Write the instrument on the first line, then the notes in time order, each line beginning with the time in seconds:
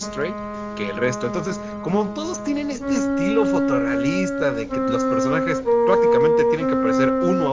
bassoon
0.00 G#3
2.78 C#4
4.69 C4
5.64 A#3
6.58 C4